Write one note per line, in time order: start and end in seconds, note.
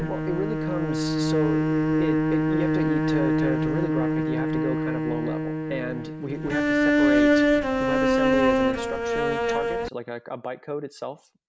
0.00 6.50 D#3
6.50 7.62 D4
7.62 8.74 C4
8.74 9.87 A#3